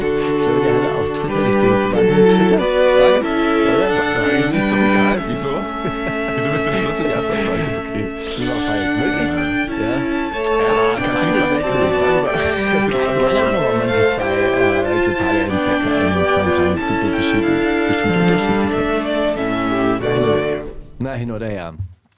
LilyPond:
<<
  \new Staff \with { instrumentName = "violin" } { \time 4/4 \tempo 4 = 93 a'2 b'4 a'4 | d''4 e''4 fis''4 g''4 | e''1~ | e''4 fis''4. g''8 a''4~ |
a''4 g''4 a''4 g''4 | e''4. f''8 g''4 a''4 | g''2 a''8 g''8 f''4~ | f''4 e''8 d''8 e''4 d''4 | }
  \new Staff \with { instrumentName = "violin" } { \time 4/4 fis'2 g'4 a'4 | b'4 a'2 b'4 | a'1~ | a'1 |
cis''4 d''2. | c''1 | d''2 a'2~ | a'2~ a'8 g'8 fis'4 | }
  \new Staff \with { instrumentName = "viola" } { \time 4/4 d'2.~ d'8 e'8 | fis'4 e'4 d'8 cis'8 d'4 | cis'1~ | cis'4 d'2 e'4 |
a'4 d'4 fis'4 g'4~ | g'4 a'4 g'4 f'8 e'8 | d'4 g'8 f'8 e'2 | d'2 cis'4 a4 | }
  \new Staff \with { instrumentName = "cello" } { \time 4/4 d2 g4 fis4 | b4 cis'4 d'4 g4 | a1~ | a4 d'2 cis'4 |
a4 b4 c'8 b8 a8 g8 | c'4 a4 e'4 f'4 | b8 a8 b4 cis'4 d'4 | f8 g8 a4 a,4 d4 | }
>>